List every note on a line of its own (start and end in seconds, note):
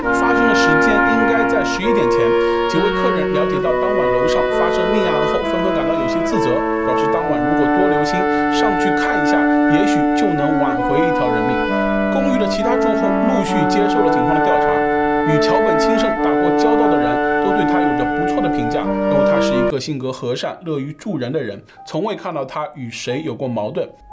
0.00 1.79 A#2
0.00 1.80 C#4
0.00 1.80 F4
0.00 1.81 A#4
1.80 2.74 A#3
1.80 2.70 F4
1.80 3.60 A#4
1.80 3.60 C#5
2.70 3.63 F#3
2.70 5.38 F#4
3.61 4.49 B3
3.61 6.30 B4
3.61 5.41 D#5
4.49 5.38 A3
5.40 6.30 G#3
5.40 7.19 E4
5.40 6.31 E5
6.30 7.19 A3
6.30 10.76 A4
6.30 7.17 C#5
7.17 8.98 D3
7.17 12.58 D4
7.17 11.65 F#5
9.01 10.34 D4
10.34 10.79 C#4
10.76 11.23 B3
10.76 12.56 B4
11.23 11.67 A3
11.67 12.57 G3
11.67 13.43 E5
12.58 12.99 A3
12.58 13.47 C#4
12.58 18.84 A4
12.99 13.44 G3
13.43 13.91 F#3
13.43 15.66 D4
13.43 15.22 F#5
13.93 14.35 E3
14.35 15.24 D3
15.25 16.15 A3
15.25 16.15 E5
15.66 16.11 C#4
16.15 18.82 D3
16.15 19.29 D4
16.15 18.84 F#5
18.82 19.70 G3
18.82 19.70 A#4
18.82 19.70 D5
19.30 19.50 E4
19.50 19.70 F4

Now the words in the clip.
发生的时间应该在十一点前。几位客人了解到当晚楼上发生命案后，纷纷感到有些自责，表示当晚如果多留心上去看一下，也许就能挽回一条人命。公寓的其他住户陆续接受了警方的调查。与桥本清盛打过交道的人都对他有着不错的评价，认为他是一个性格和善、乐于助人的人，从未看到他与谁有过矛盾。